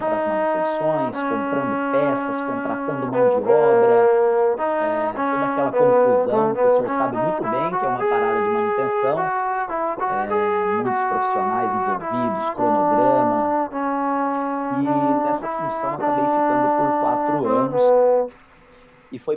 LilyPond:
\new Staff \with { instrumentName = "trombone" } { \time 4/4 \tempo 4 = 105 dis'2 cis'2~ | cis'4. b8 ais2 | dis'4 cis'4 b4 a8 b8 | cis'8 dis'8 e'8 fis'8 gis'2 |
fis'4 e'8 fis'8 gis'4 fis'4~ | fis'4 e'4 d'2 | cis'2 d'4 e'4 | d'2~ d'8 c'8 b4 | }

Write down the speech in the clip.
para as manutenções, comprando peças, contratando mão de obra, é, toda aquela confusão que o senhor sabe muito bem que é uma parada de manutenção, é, muitos profissionais envolvidos, cronograma, e nessa função acabei ficando por quatro anos. E foi